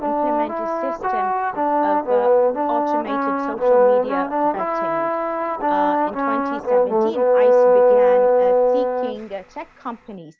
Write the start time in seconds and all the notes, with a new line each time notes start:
0.00 D4
0.48 E4
1.03 F#4
1.54 D4
2.04 B3
2.54 D4
3.06 C#4
3.57 B3
4.07 C#4
4.29 D4
4.58 E4
5.61 D4
6.12 C#4
6.63 B3
6.87 A3
7.12 B3